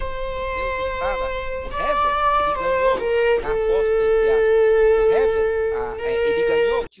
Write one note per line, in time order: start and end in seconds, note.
0.00 1.70 C5
1.71 2.55 D5
2.55 2.98 C5
2.99 3.42 A#4
3.43 5.98 A4
5.98 6.84 A#4